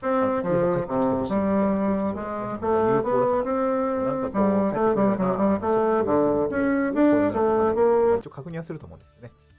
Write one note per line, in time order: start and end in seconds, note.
0.02 0.43 C4
0.43 0.86 F3
0.87 1.28 C3
1.28 2.14 G3
2.14 2.57 G#3
2.61 3.03 A3
3.03 3.44 B3
3.44 4.30 C4
4.33 4.74 G3
4.74 4.95 A3
4.95 5.16 G3
5.17 5.37 F#3
5.37 5.59 G3
5.61 6.04 A3
6.05 6.48 D3
6.50 6.93 C#4
6.94 7.32 D4
7.32 7.74 A3
7.74 8.17 A#3